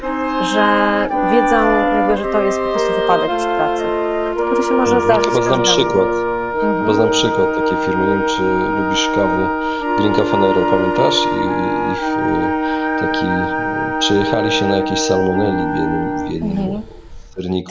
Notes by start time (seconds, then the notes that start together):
0.00 C4 D#4 C5 G#5
1.09 B3 D4 D5 G5
1.62 F5
2.15 G4 C5 D#5
2.21 C4
2.73 A#3
3.26 A3 F4 F5
3.78 D#5
4.34 A#3 A#4 D5
5.46 A#2
6.52 D#3 D#4 G5
8.72 D#4
9.79 D4 F4 A#5
11.45 G#5
11.98 D#4 G5
14.15 D#3
15.30 D4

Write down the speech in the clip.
że wiedzą, jakby, że to jest po prostu wypadek przy pracy, który się może mhm. zdarzyć. Chyba znam przykład. Mhm. Chyba znam przykład takiej firmy. Nie wiem, czy lubisz kawę Green Cafe Nero, pamiętasz? I ich taki, przejechali się na jakiejś salmonelli w jednym, w jednym mhm sterników.